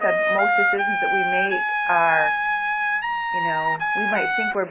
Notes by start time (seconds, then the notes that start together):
0.00 D#5
0.38 F5
0.78 G5
1.49 G#5
3.02 A#5
3.79 G#5
4.15 F#5